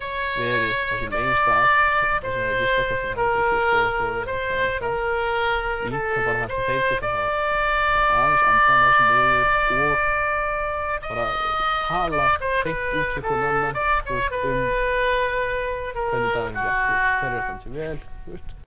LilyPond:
\new Staff \with { instrumentName = "oboe" } { \time 4/4 \tempo 4 = 109 cis''2 d''2 | c''4.~ c''16 ais'2 c''16~ | c''8. ais'2 a'4 c''16~ | c''8. d''2.~ d''16~ |
d''1 | dis''2 d''8 c''8 b'4 | a'4 d''8 cis''8 b'2~ | b'4 ais'4 fis'2 | }